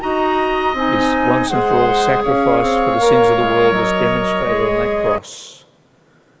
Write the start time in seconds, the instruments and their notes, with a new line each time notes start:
0.00 bassoon D#4, clarinet F#4, oboe D#5, flute A#5
0.73 bassoon C4, clarinet D#4, flute G#5
1.48 bassoon G#3, clarinet G#4, oboe C5, flute F#5
2.22 bassoon C#4, oboe C#5, flute F5
2.61 bassoon C4
2.98 bassoon A#3, clarinet A#4
3.36 bassoon G#3
3.71 bassoon F#3, flute D#5
4.45 bassoon G#3, clarinet G#4